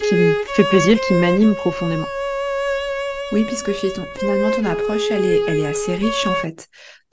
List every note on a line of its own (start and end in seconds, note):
0.00 0.45 G#4
0.46 0.93 C#5
0.94 1.40 C5
1.40 4.16 C#5
4.16 4.62 C5
4.62 6.00 G#4
6.01 6.45 C#5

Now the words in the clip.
qui me fait plaisir, qui m'anime profondément. Oui, puisque finalement, ton approche, elle est, elle est assez riche en fait.